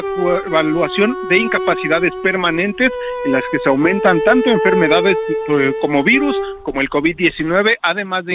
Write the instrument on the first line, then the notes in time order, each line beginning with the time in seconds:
violin
0.00 G4
0.46 F#4
2.85 B4
3.77 A4
6.10 G4